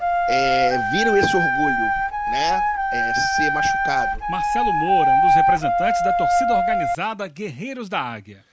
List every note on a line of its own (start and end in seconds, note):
0.00 0.69 F5
0.69 2.09 G5
2.11 2.76 G#5
2.76 4.15 G5
4.20 4.88 G#5
4.88 5.58 G5
5.61 6.95 F5